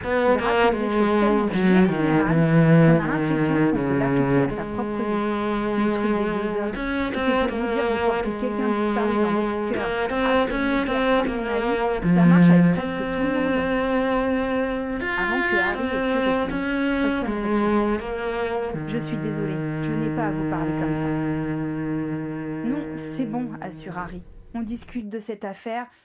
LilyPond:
\new Staff \with { instrumentName = "cello" } { \time 4/4 \tempo 4 = 80 b8 ais8 gis4 fis8 dis8 e4 | dis4 cis4 gis2~ | gis4 cis'8 c'8 ais4 gis4~ | gis4 ais8 c'8 cis'8 c'8 ais4 |
f4 c'2. | f'4 c'4 cis'4 gis4 | ais4 dis2.~ | dis1 | }